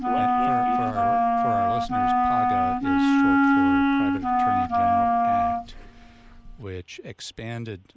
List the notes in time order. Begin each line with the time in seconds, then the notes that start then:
0.00 B3
0.93 A#3
1.88 B3
2.81 C#4
4.21 B3
4.69 A#3